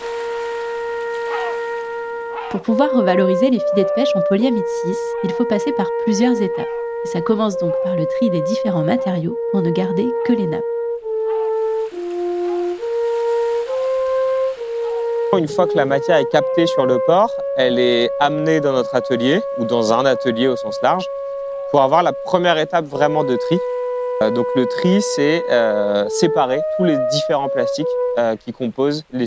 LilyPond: \new Staff \with { instrumentName = "horn" } { \time 4/4 \tempo 4 = 68 ais'2. c''4 | d''4 ais'2.~ | ais'8 c''2 ais'4.~ | ais'8 a'4 f'4 ais'4 c''8~ |
c''8 ais'4 gis'8 ais'8 c''4 cis''8~ | cis''1~ | cis''2 b'2~ | b'4. a'8 dis''4 cis''8 b'8 | }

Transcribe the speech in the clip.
Pour pouvoir revaloriser les filets de pêche en polyamide 6, il faut passer par plusieurs étapes. Et ça commence donc par le tri des différents matériaux pour ne garder que les nappes. Une fois que la matière est captée sur le port, elle est amenée dans notre atelier ou dans un atelier au sens large pour avoir la première étape vraiment de tri. Euh, donc le tri, c'est euh, séparer tous les différents plastiques euh, qui composent les